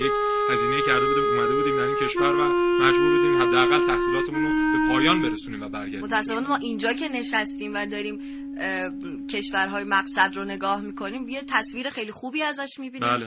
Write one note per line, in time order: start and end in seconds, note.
0.00 2.13 G#4
2.14 4.29 F4
4.30 5.36 D#4
5.36 11.78 C#4